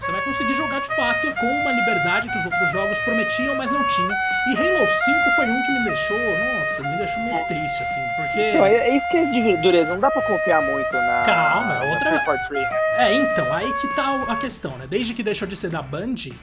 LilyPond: \new Staff \with { instrumentName = "trumpet" } { \time 4/4 \tempo 4 = 132 cis''2 dis''4 f''4~ | f''4 fis''8 f''8 dis''2 | cis''4 fis''4 dis''4 f''4 | fis''4 dis''2 f''4~ |
f''1~ | f''2 dis''2 | f''4. fis''8 gis''4 fis''8 f''8 | dis''2 cis''2 | }